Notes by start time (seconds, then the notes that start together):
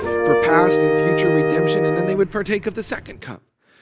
0.00 A#3 F4 D5
0.42 D#3 G4 D#5